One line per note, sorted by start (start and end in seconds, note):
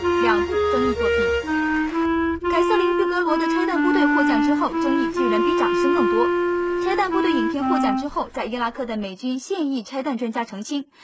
0.00 0.48 F4
0.48 0.95 G#4
0.95 1.43 A#4
1.43 1.90 D#4
1.90 2.38 E4
2.41 3.24 F4
3.24 3.71 E4
3.71 4.67 D4
4.69 5.13 E4
5.13 7.05 F4
7.07 7.55 E4
7.56 8.04 C4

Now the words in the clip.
两部争议作品。凯瑟琳·毕格罗的《拆弹部队》获奖之后，争议居然比掌声更多。《拆弹部队》影片获奖之后，在伊拉克的美军现役拆弹专家澄清，